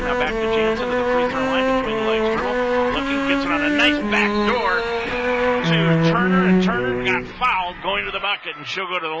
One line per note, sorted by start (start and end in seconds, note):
0.00 0.27 B3
0.27 0.77 A3
0.77 1.30 B3
1.31 1.84 C4
1.84 2.38 A3
2.40 2.93 B3
2.94 3.47 C#4
3.47 4.00 D4
4.00 4.53 G#3
4.53 5.06 A#3
5.09 5.63 B3
5.63 6.16 E3
6.18 6.69 F#3
6.69 7.22 B2